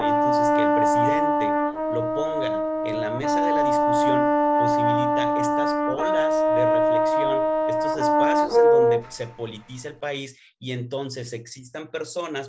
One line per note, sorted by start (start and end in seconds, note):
0.00 1.73 D4
1.73 3.22 D#4
3.22 5.97 D4
5.99 7.98 D#4
7.98 8.48 D4
8.51 9.01 A#3